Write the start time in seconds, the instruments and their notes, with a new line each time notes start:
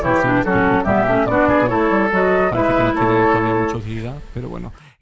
0.00 bassoon E3, clarinet E4, oboe G4, flute C#5
0.21 clarinet D4, flute B4
0.43 bassoon F#3, clarinet C#4, oboe F#4, flute A4
0.83 bassoon G3, clarinet B3, oboe G4, flute E5
1.06 bassoon A3, clarinet C#4
1.26 bassoon B3, clarinet D4, oboe F#4, flute D5
1.48 oboe G#4
1.67 bassoon A3, clarinet E4, oboe A4, flute C#5
1.90 bassoon G3
2.11 bassoon F#3, clarinet F#4, flute D#5
2.51 bassoon G#3, clarinet E4, oboe B4, flute E5
2.93 bassoon A3, oboe A4, flute C#5